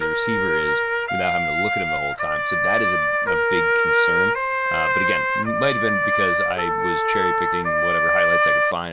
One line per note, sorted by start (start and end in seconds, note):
0.00 1.07 A#4
1.07 2.16 F5
2.18 3.26 D5
3.26 4.35 A#4
4.35 5.44 C5
5.45 6.54 D5
6.57 7.64 A4
7.64 8.72 D5